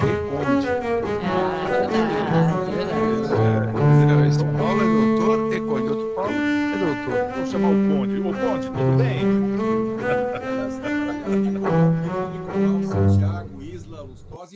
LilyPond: \new Staff \with { instrumentName = "double bass" } { \time 4/4 \tempo 4 = 144 gis4 cis'8 b8 ais8 gis8 fis4 | b8 a8 gis8 e8 fis8 gis8 a4 | a,4 d2 a4~ | a2. d'4~ |
d'4 b8 c'8 g2 | c'4 c4 g4 a4 | b4 c'4 d'4 g4 | e4 fis4 g4 g,4 | }